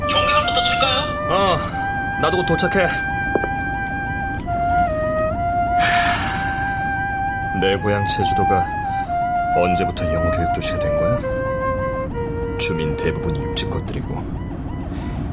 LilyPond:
\new Staff \with { instrumentName = "flute" } { \time 4/4 \tempo 4 = 139 d''4 f''4 d''2 | g''1~ | g''2~ g''16 f''4 dis''8.~ | dis''16 f''2 g''4.~ g''16~ |
g''2 gis''4 g''4 | gis''8 g''8 f''2 dis''4 | f''8 dis''8 d''4 c''2 | ais'1 | }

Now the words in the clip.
경계선부터 칠까요? 어, 나도 곧 도착해. 내 고향 제주도가 언제부터 영어 교육 도시가 된 거야? 주민 대부분이 육지 것들이고.